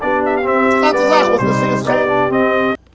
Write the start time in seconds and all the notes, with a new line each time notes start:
0.00 B3 D4 G4 D5
0.25 E5
0.36 F5
0.42 C4 E5
0.92 G3 B3 D5
1.17 F4
1.38 C3 G3 D#4 C5
1.84 B3 D#4 G4 D5
2.07 D4
2.29 C4 D#5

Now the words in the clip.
Tzach was Nesias Chaim.